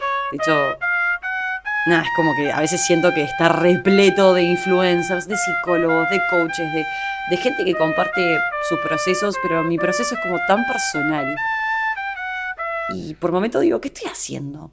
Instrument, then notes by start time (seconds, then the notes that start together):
trumpet
0.00 C#5
0.39 D#5
0.81 F5
1.22 F#5
1.64 G#5
2.04 A#5
2.44 G5
3.84 F5
4.05 G5
5.31 F5
5.66 D#5
5.87 F5
6.48 G5
7.72 D#5
8.12 F5
8.51 D5
9.32 C5
9.77 D5
10.14 E5
10.33 F5
10.55 G5
10.93 F5
11.16 E5
11.36 A5
11.96 G5
12.15 F#5
12.57 E5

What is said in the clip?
De hecho, nada, es como que a veces siento que está repleto de influencers, de psicólogos, de coaches, de, gente que comparte sus procesos, pero mi proceso es como tan personal. Y por momentos digo, ¿qué estoy haciendo?